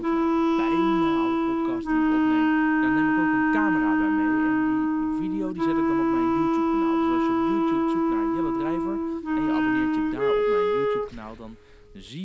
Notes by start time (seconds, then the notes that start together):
0.00 E4
1.82 D#4
5.56 E4
9.22 D#4
10.15 G#4